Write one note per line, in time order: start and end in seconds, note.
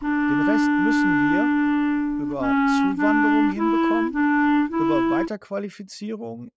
0.01 2.37 D4
2.37 2.94 C#4
2.94 3.53 D4
3.55 4.10 E4
4.10 4.68 D4
4.68 5.27 E4